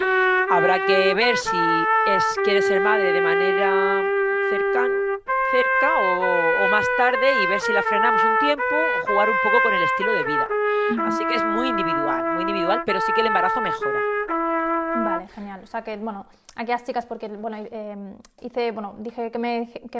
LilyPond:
\new Staff \with { instrumentName = "trumpet" } { \time 4/4 \tempo 4 = 126 fis'4 g'4. b'8 a'4~ | a'4 g'2.~ | g'2. c''4~ | c''4 b'2 c''4 |
ais'8 a'4. b'4 c''4~ | c''4 b'8 a'8 gis'4 e'4~ | e'2. a'4~ | a'4 gis'4 e'2 | }